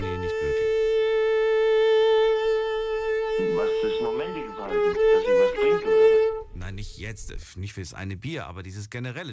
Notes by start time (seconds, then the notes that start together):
0.00 A4
4.69 G#4
4.95 A4
5.25 B4
5.56 G#4
5.84 A4